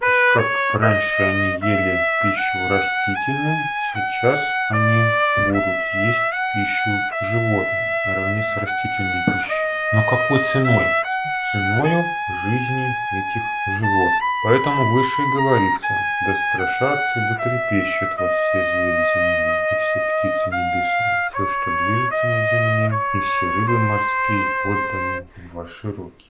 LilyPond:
\new Staff \with { instrumentName = "trumpet" } { \time 4/4 \tempo 4 = 76 b'8 cis''8 dis''4 e''4 fis''4 | gis''4 fis''4 d''4 e''4 | fis''4 e''2 fis''4 | dis''4. e''8 fis''4 gis''4~ |
gis''4. a''8 b''4. ais''8 | gis''4 fis''4 e''4 dis''4~ | dis''2 f''4 cis''4 | dis''4 cis''4 c''2 | }